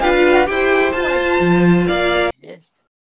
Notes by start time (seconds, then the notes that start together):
0.00 D4 F4 B4 F5
0.46 E4 G4 C5 G5
0.92 F4 A5
1.39 F3
1.87 A#3 D5 F5